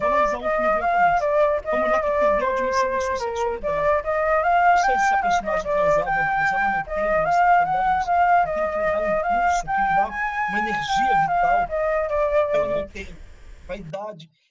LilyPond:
\new Staff \with { instrumentName = "flute" } { \time 4/4 \tempo 4 = 149 d''4 dis''4 f''4 d''4 | dis''4 d''4 c''2 | ais'4 d''4 dis''4 f''4 | g''4 f''8 dis''8 d''4 g''4~ |
g''4 dis''4 f''4 fis''4 | f''4 dis''2 f''4 | g''4 gis''2 g''4 | f''4 dis''4 d''2 | }